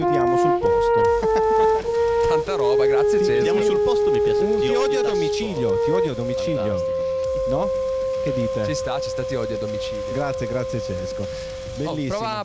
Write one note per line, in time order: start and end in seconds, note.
0.00 0.61 F4
0.61 1.21 A#4
1.21 1.82 A4
1.84 2.45 A#4
2.46 5.52 G#4
5.53 6.12 A#4
6.12 12.24 C5